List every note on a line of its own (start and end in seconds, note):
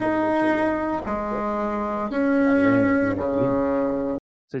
0.00 1.01 D#4
1.05 2.10 G#3
2.10 3.15 C#4
3.17 4.18 C#3